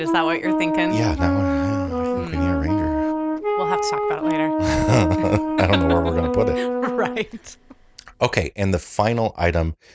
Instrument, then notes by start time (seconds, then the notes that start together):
saxophone
0.00 E4
0.40 D#4
1.14 C#4
1.88 B3
2.31 C#4
2.64 D#4
3.40 G#4
4.17 D#4
5.68 C#4
6.08 B3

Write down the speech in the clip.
Is that what you're thinking? Yeah. Now I, I don't know. I think we Hmm. need a Ranger. We'll have to talk about it later. I don't know where we're gonna put it. right. Okay, and the final item